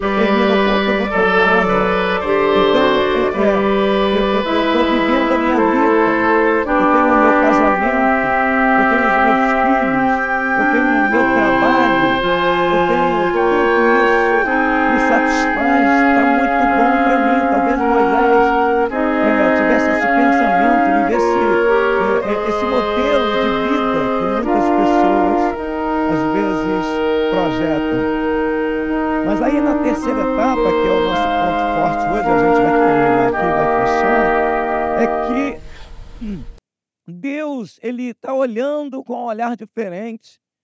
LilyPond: <<
  \new Staff \with { instrumentName = "flute" } { \time 4/4 \tempo 4 = 54 d''1 | e''4 c''4 d''4 e''4~ | e''4 g''2 gis''4 | g''2 f''2 |
fis''4 dis''4 f''4 cis''4 | dis''2 f''4 g''4~ | g''1 | f''2 dis''2 | }
  \new Staff \with { instrumentName = "oboe" } { \time 4/4 b'4 a'8 b'8 c''4 b'4~ | b'4 a'4 g'2~ | g'2 c''2 | cis''4 gis'2. |
ais'4 gis'2 ais'4 | c''2 ais'2~ | ais'2. c''4~ | c''4 ais'8 gis'8 g'2 | }
  \new Staff \with { instrumentName = "clarinet" } { \time 4/4 g'4 a'4 g'8 fis'8 g'4 | e'2 d'4 c'4~ | c'4. d'8 e'4 f'4~ | f'4 dis'4 cis'2~ |
cis'4 dis'4 cis'8 dis'8 f'8 g'8 | gis'2 f'4 dis'4~ | dis'1~ | dis'4 d'4 ais2 | }
  \new Staff \with { instrumentName = "bassoon" } { \time 4/4 g4 fis4 d4 g4 | gis4 a4 b4 c'4~ | c'2 c4 f4 | ais4 c'4 cis'4 c'4 |
ais4 c'4 cis'4 ais4 | gis4 c'4 d'4 dis'4 | dis2 dis'8 d'8 c'8 ais8 | gis4 ais4 dis2 | }
>>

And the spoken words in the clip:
Termino o culto, eu vou para casa. Então, é, é eu estou vivendo a minha vida. Eu tenho o meu casamento, eu tenho os meus filhos, eu tenho o meu trabalho, eu tenho tudo isso me satisfaz, está muito bom para mim. Talvez Moisés é, tivesse esse pensamento, vivesse é, esse modelo de vida que muitas pessoas às vezes projetam. Mas aí na terceira etapa, que é o nosso ponto forte hoje, a gente vai terminar aqui, vai fechar, é que Deus ele está olhando com um olhar diferente.